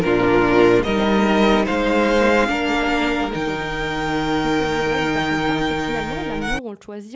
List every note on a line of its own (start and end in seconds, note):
0.00 0.84 A#2
0.00 0.86 D4
0.00 0.84 F4
0.00 0.82 A#4
0.83 1.66 G3
0.83 2.47 D#4
0.83 1.65 A#4
0.83 1.65 D#5
1.65 2.49 G#3
1.65 2.47 C5
1.65 3.30 F5
2.47 3.31 A#3
2.47 3.29 D4
2.47 6.59 A#4
3.32 6.59 D#3
3.32 6.59 D#4
3.32 6.41 G5
6.41 6.59 F#5